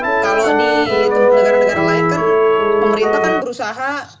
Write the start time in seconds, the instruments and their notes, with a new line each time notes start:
0.00 tuba C#4, trombone E4, horn A4, trumpet A5
0.24 trumpet G5
0.43 tuba D4, trombone D4, trumpet F#5
0.85 tuba G#3, trombone B3, horn B4, trumpet E5
1.10 trumpet D5
1.31 trumpet E5
1.73 tuba E3, trombone E4, horn G#4
2.15 tuba A3, horn A4, trumpet C#5
2.58 tuba G#3
3.00 trombone F#4, trumpet D#5
3.20 tuba F#3